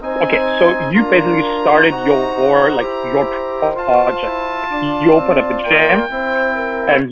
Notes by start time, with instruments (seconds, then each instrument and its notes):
0.00 bassoon C4, trombone D#4, horn C5, oboe G#5
0.94 bassoon D4, trombone F4, horn A#4, oboe A#5
1.88 bassoon D#4, trombone F#4, horn C5
2.79 bassoon E4, trombone G4
3.74 bassoon F4, trombone F4, oboe A5
4.22 bassoon E4
4.69 bassoon D4, horn D5
5.16 bassoon C4
5.63 bassoon A#3, oboe G5
6.09 bassoon C4, trombone E4, horn C5
6.55 horn A#4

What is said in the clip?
Okay, so you basically started your like your project. You open up a gym and